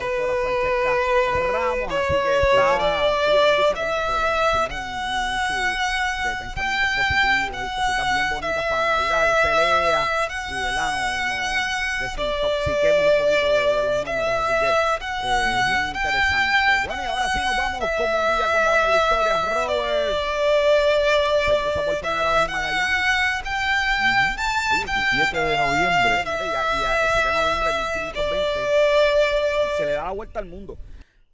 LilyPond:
\new Staff \with { instrumentName = "violin" } { \time 4/4 \tempo 4 = 64 b'2 cis''4 d''4 | e''4 fis''2 g''4 | fis''4 e''2 fis''4~ | fis''4 d''2 e''4 |
fis''4 g''4 fis''4 e''4~ | e''4 d''2~ d''8 e''8 | fis''4 g''4 a''8 g''8 f''4 | e''2 d''2 | }